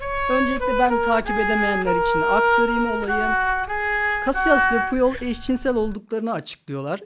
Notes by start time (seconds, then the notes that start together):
0.00 C#5
0.60 B4
0.89 A#4
1.25 G#4
1.85 A#4
3.07 F#4
3.67 G#4
4.34 F#4